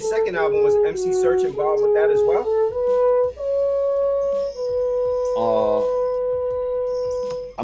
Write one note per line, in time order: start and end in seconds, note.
0.00 0.30 A4
0.34 0.91 G#4
0.91 1.52 F#4
1.53 2.43 G#4
2.43 2.71 A4
2.71 3.31 B4
3.36 4.55 C#5
4.55 7.56 B4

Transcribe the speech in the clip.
second album was MC Serch involved with that as well? Uh, I